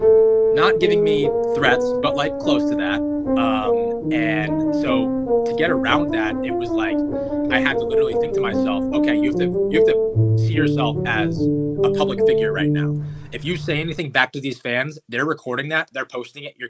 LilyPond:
\new Staff \with { instrumentName = "tuba" } { \time 4/4 \tempo 4 = 148 a2 gis4 ais4 | b4 cis'4 d'2 | c'4 ais4 dis4 dis'8 d'8 | c'4 ais4 c'8 d'8 e'8 c'8 |
f'8 e'8 d'8 cis'8 d'8 c'8 ais8 a8 | ais8 g8 c'4 d'4 f8 g8 | a4 a,4 d4 fis8 e8 | d4 g4 a4 d4 | }